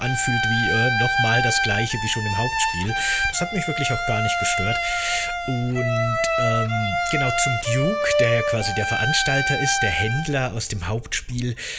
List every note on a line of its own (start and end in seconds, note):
0.00 1.89 G5
1.89 2.84 A5
2.87 3.33 G5
3.33 5.71 F5
5.74 6.68 E5
6.68 7.63 F5
7.64 8.58 D5
8.58 10.49 G5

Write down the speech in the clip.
anfühlt wie äh, nochmal das gleiche wie schon im Hauptspiel. Das hat mich wirklich auch gar nicht gestört. Und ähm, genau zum Duke, der ja quasi der Veranstalter ist, der Händler aus dem Hauptspiel,